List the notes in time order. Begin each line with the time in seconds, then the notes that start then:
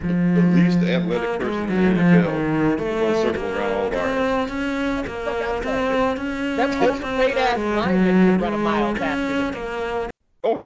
0.02 F3
1.12 A#3
1.42 G#3
1.68 F#3
1.96 F3
2.23 D#3
2.78 A3
3.36 A#3
3.94 C4
4.48 C#4
5.06 A#3
5.63 C4
6.17 C#4
7.01 C4
7.29 A#3
7.55 G#3
7.84 F#3
8.39 G#3
8.97 C#4
9.53 A#3